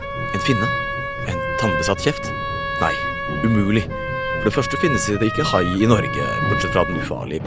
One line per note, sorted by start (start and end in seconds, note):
0.00 1.28 C#5
1.30 1.94 C5
1.94 3.85 C#5
3.89 4.50 C5
4.50 5.12 C#5
5.12 5.76 D#5
5.78 7.06 C#5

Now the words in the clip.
En finne? En tannbesatt kjeft? Nei, umulig. For det første finnes det ikke hai i Norge, bortsett fra den ufarlige